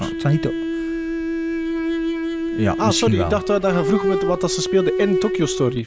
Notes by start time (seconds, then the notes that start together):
0.00 E4
3.23 F#4
3.61 G4
4.32 F#4